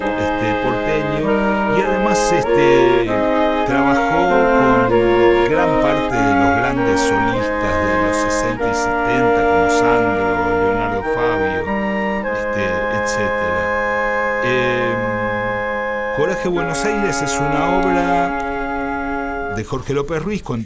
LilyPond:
<<
  \new Staff \with { instrumentName = "clarinet" } { \time 4/4 \tempo 4 = 98 c''2 ais'4 c''4 | cis''4 dis''4 f''2 | cis''4 dis''4 f''4 g''4 | gis''2 f''2~ |
f''2 g''4 ais''4 | gis''1~ | gis''2. f''4~ | f''1 | }
  \new Staff \with { instrumentName = "flute" } { \time 4/4 gis'2 ais'4 gis'4 | ais'4 gis'4. ais'8 c''4 | ais'4. gis'4. ais'4 | c''2 ais'2~ |
ais'1 | c''1~ | c''2. gis'4~ | gis'1 | }
  \new Staff \with { instrumentName = "viola" } { \time 4/4 dis'1 | f'4 dis'4 cis'4 c'4 | f'4 dis'4 cis'2 | dis'2 d'2~ |
d'2 dis'2~ | dis'1~ | dis'2. cis'4~ | cis'1 | }
  \new Staff \with { instrumentName = "bassoon" } { \time 4/4 gis,4 gis4 g4 gis4 | ais4 c'4 cis'4 a4 | ais4 c'4 cis'4 ais4 | gis2 ais2~ |
ais2 dis4 g4 | gis1~ | gis2. cis4~ | cis1 | }
>>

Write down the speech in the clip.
este, porteño y además este, Trabajó con gran parte de los grandes solistas de los 60 y 70, como Sandro, Leonardo Fabio, este, etc. Em, Coraje Buenos Aires es una obra de Jorge López Ruiz con